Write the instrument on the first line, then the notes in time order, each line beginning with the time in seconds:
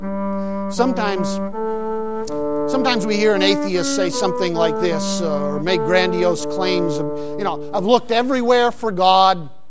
bassoon
0.00 G3
0.75 F#3
1.14 G3
1.51 A3
2.26 D3
3.32 D4
3.73 C#4
4.10 B3
4.53 A3
4.89 G3
5.65 A3
6.35 D3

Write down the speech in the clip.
Sometimes, sometimes we hear an atheist say something like this uh, or make grandiose claims of, you know, I've looked everywhere for God.